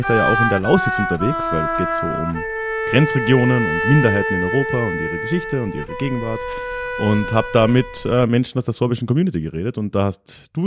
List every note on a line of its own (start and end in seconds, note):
0.01 0.60 G4
0.63 1.18 F#4
1.18 2.33 E4
2.33 5.86 A4
5.88 8.23 B4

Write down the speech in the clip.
ich da ja auch in der Lausitz unterwegs, weil es geht so um Grenzregionen und Minderheiten in Europa und ihre Geschichte und ihre Gegenwart und habe da mit äh, Menschen aus der sorbischen Community geredet und da hast du